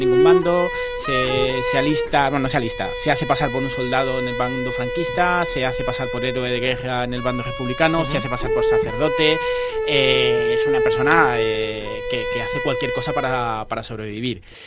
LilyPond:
\new Staff \with { instrumentName = "viola" } { \time 4/4 \tempo 4 = 142 fis'4 b'4. dis''8 gis'8 b'8~ | b'8 ais'8 b'2.~ | b'1~ | b'1~ |
b'4 cis''2. | a'4 b'2 a'4~ | a'1 | b'1 | }